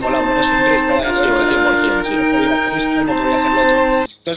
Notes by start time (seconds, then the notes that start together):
0.00 C4 D#4 C5 A5
1.02 D4 F4 A#4 F5
2.03 D#4 G5
3.06 C4 C5 A5